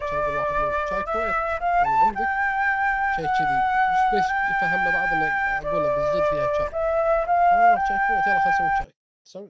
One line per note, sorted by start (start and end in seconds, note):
0.00 1.05 D5
1.05 1.59 E5
1.59 1.84 F5
1.84 2.11 A5
2.15 3.21 G5
3.21 4.27 F#5
4.27 5.61 G5
5.62 6.69 D5
6.72 7.25 E5
7.26 7.75 F5
7.75 8.82 G5